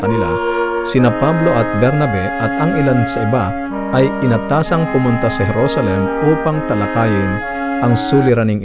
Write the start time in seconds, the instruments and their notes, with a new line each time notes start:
0.00 bassoon A#3, clarinet F4, oboe A#4, flute C#5
0.93 bassoon C4, clarinet D#4, oboe G#4, flute D#5
1.83 clarinet C#4, bassoon C#4, flute F5
3.69 bassoon G3, oboe A#4, flute D#5
4.64 bassoon G#3, clarinet C4, oboe G#4
5.55 bassoon A#3, clarinet C#4
6.04 oboe G4
6.49 bassoon C4, clarinet D#4, oboe G#4
7.40 clarinet C#4, bassoon C#4, flute F5
7.85 clarinet D#4, flute F#5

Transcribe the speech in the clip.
kanila, sina Pablo at Bernabe at ang ilan sa iba ay inatasang pumunta sa Jerusalem upang talakayin ang suliraning